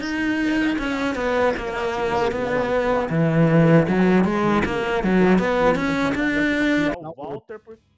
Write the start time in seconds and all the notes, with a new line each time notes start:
0.00 D#4
0.78 C#4
1.15 B3
1.57 A#3
2.31 B3
3.09 E3
3.87 F#3
4.24 G#3
4.65 A#3
5.03 F#3
5.38 B3
5.75 C#4
6.14 D4